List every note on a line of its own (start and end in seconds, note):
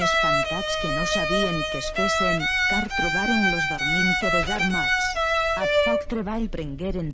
0.00 0.44 E5
0.44 1.93 D#5
1.95 2.39 E5
2.39 2.85 F#5
2.89 3.77 G5
3.77 4.22 F#5
4.22 4.45 E5
4.46 4.58 F#5
4.58 4.69 G5
4.69 5.14 F#5
5.14 5.60 E5
5.60 6.05 D5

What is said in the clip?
espantats que no sabien què es fessin, car trobaren los dorminte desarmats. A poc treball prengueren